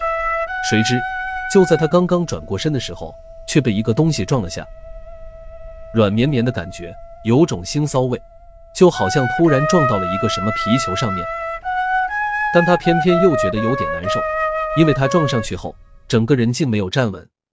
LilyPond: \new Staff \with { instrumentName = "flute" } { \time 4/4 \tempo 4 = 124 e''4 fis''2. | e''1~ | e''1~ | e''1~ |
e''2~ e''8 fis''4 dis''8~ | dis''8 e''2.~ e''8 | fis''4 gis''4. fis''8 e''8 dis''8 | cis''4 dis''2 cis''4 | }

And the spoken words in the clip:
谁知就在他刚刚转过身的时候，却被一个东西撞了下，软绵绵的感觉，有种腥骚味。就好像突然撞到了一个什么皮球上面，但他偏偏又觉得有点难受，因为他撞上去后，整个人竟没有站稳，